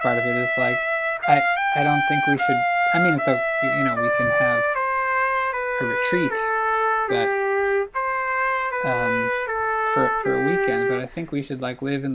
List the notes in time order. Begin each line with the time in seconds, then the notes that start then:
0.00 E5
1.22 F5
1.56 G5
2.38 F5
3.17 E5
3.95 D5
4.74 C5
5.53 B4
6.30 A4
7.08 G4
7.94 C5
8.71 B4
9.47 A4
10.24 G4